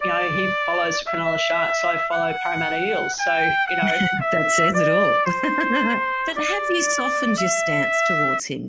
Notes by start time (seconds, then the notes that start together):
0.00 D5
1.06 E5
2.11 F#5
3.17 G5
3.67 F#5
4.20 E5
4.73 D5
5.25 C5
6.35 D5
7.37 E5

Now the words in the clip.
You know, he follows the Cronulla Sharks, I follow Parramatta Eels. So, you know, that says it all. but have you softened your stance towards him?